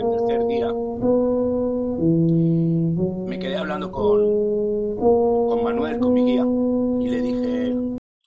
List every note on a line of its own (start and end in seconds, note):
0.00 1.00 A#3
1.01 1.98 B3
1.98 2.96 E3
2.96 3.96 F#3
3.97 4.97 G#3
5.00 5.99 A#3
5.99 7.98 B3